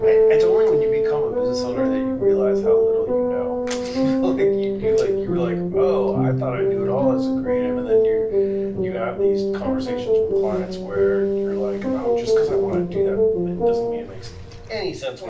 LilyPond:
\new Staff \with { instrumentName = "tuba" } { \time 4/4 \tempo 4 = 137 a2. b4 | c'4 g4 a4 b4~ | b4 c'4 g4 a8 g8 | f4 g4 c4 g4 |
c'4 b4 a4 g4 | fis4 g4 c'8 b8 a8 g8 | fis4 g2 c'8 ais8 | a8 g8 f8 g8 a8 f8 ais4 | }